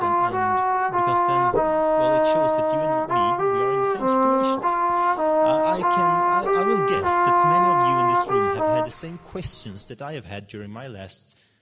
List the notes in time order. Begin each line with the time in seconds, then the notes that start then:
0.00 F4
0.31 F#4
0.92 F4
1.56 D#4
3.08 F4
3.38 G4
3.99 C4
4.62 F4
5.17 D#4
5.82 F4
6.45 G4
7.03 F4
8.28 G4
8.58 D#4